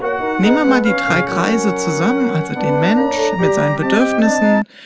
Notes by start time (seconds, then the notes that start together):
0.00 A#3 F#4 C#5 F#5
0.18 D#4 A#4
0.38 B3 D#4 G#4
0.63 G#3 B4
0.84 C#4 F5
1.07 C#3 A#4
1.15 G#4
1.26 F#3 A#4 F#5
2.52 B3 D4 B4
2.95 A#3 C#5 A#5
3.16 A3
3.38 G3 G4 D5
3.81 C4 D#5 A5
4.00 G5
4.21 D4 A5
4.41 D#4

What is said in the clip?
Nehmen wir mal die drei Kreise zusammen, also den Mensch mit seinen Bedürfnissen,